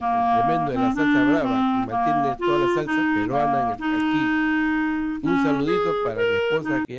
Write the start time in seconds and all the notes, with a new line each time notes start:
0.00 A#3
0.72 C4
0.94 D4
1.40 C4
1.88 A#3
2.39 F4
2.83 D#4
3.29 A#3
3.78 D#4
5.21 C#4
5.64 G#4
6.15 A#4
6.61 D#4